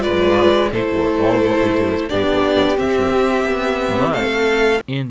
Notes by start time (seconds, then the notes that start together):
0.00 G#3 F4 B4 D5
0.72 A3 E4 A4 C5
2.09 B3 D4 G4 D5
2.75 C4 E5
3.44 B3
4.12 A3 A4 F5